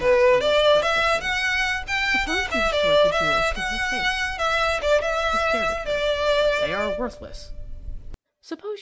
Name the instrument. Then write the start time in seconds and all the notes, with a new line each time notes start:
violin
0.00 B4
0.40 D5
0.82 E5
1.20 F#5
1.87 G5
2.26 F#5
2.51 E5
2.72 D5
3.11 E5
3.55 F#5
4.38 E5
4.82 D5
5.01 E5
5.85 D5